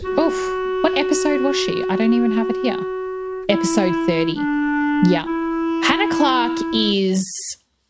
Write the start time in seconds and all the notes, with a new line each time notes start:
0.02 F#4
3.48 E4
4.34 D4
5.23 E4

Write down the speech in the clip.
oof. What episode was she? I don't even have it here. Episode 30. Yeah. Hannah Clark is,